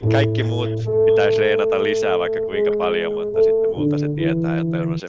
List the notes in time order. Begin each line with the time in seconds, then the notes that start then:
0.02 A2
0.85 A3
2.50 G#3
3.33 A3
3.76 D3
4.17 E3